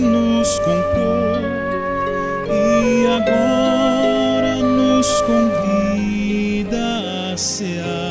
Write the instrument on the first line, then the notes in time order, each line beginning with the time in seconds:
flute
0.00 D5
1.40 C#5
2.47 D5
2.82 B4
3.16 E5
4.58 D5